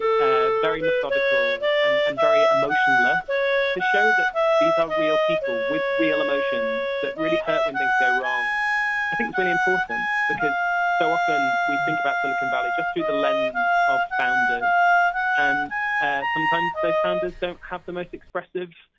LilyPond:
\new Staff \with { instrumentName = "clarinet" } { \time 4/4 \tempo 4 = 111 a'4. b'8 cis''4 d''4 | e''4 fis''4 cis''4 fis''4 | e''4 dis''4 cis''2~ | cis''4~ cis''16 dis''8 e''8 fis''4 gis''8.~ |
gis''4~ gis''16 fis''4 gis''4 f''8.~ | f''1 | dis''4 f''4 fis''4 f''4 | fis''4 gis''4 ais''4 dis''4 | }